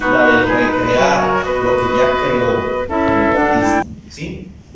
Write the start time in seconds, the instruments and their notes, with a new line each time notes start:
0.00 bassoon B3, clarinet D#4, oboe F#4, flute B4
0.22 bassoon A#3
0.47 bassoon G#3, oboe G#4
0.71 oboe B4
0.94 bassoon F#3, clarinet F#4, flute C#5
1.20 oboe A#4
1.43 bassoon B3, oboe B4, flute D#5
2.88 bassoon C#4, clarinet E4, oboe A4, flute E5
3.35 bassoon D4, clarinet D4, flute F#5
3.60 clarinet E4, flute G5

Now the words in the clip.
La del recrear lo que ya creó con el bautismo, ¿sí?